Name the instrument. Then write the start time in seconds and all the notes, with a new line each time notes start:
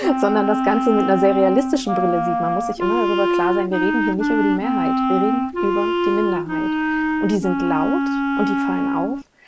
clarinet
0.01 C4
1.84 A#3
2.77 F4
3.69 D#4
4.16 D4
4.59 C4
5.53 F4
6.44 D#4
7.40 C#4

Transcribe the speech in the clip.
sondern das Ganze mit einer sehr realistischen Brille sieht. Man muss sich immer darüber klar sein, wir reden hier nicht über die Mehrheit, wir reden über die Minderheit. Und die sind laut und die fallen auf,